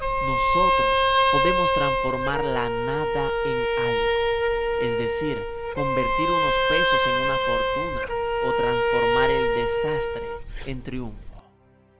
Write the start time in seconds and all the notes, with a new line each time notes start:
0.00 C5
2.32 A#4
5.75 C5
8.08 A#4